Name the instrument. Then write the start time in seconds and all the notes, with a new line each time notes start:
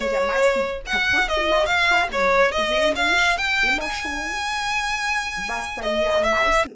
violin
0.00 C#5
0.86 F#5
1.28 D#5
1.66 F5
2.11 C#5
2.51 D#5
2.95 F5
3.37 G5
3.80 G#5
5.82 D#5
6.23 E5